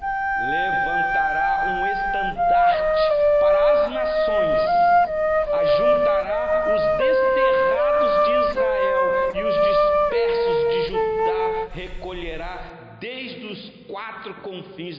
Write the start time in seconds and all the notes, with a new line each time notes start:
0.00 G5
2.36 F5
2.72 D#5
3.10 D5
3.90 D#5
4.66 F5
5.06 D#5
5.45 D5
6.24 D#5
6.99 C5
7.75 D5
8.55 C5
9.34 D5
10.11 A#4
10.92 A4